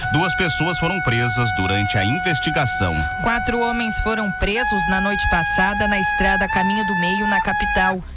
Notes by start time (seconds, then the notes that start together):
0.00 F#5
4.54 G#5
6.47 A5
7.45 G#5